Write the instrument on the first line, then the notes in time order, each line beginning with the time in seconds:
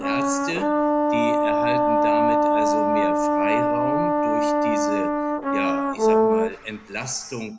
trombone
0.00 C#4
0.59 D4
5.42 C#4
5.96 A3